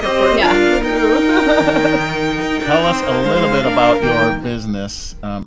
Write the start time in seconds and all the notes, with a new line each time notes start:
0.00 C4 G4 C5 D#5
0.41 D4 F4 A#4 F5
0.80 D#4 G5
1.60 D#3
2.41 D#4
2.63 D4
2.82 C4 C5
3.03 A#3
3.24 G#3 F5
3.63 A#3 D4 A#4
4.01 D#3 A#3 G5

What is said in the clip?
For Portland. Woohoo. Tell us a little bit about your business, um,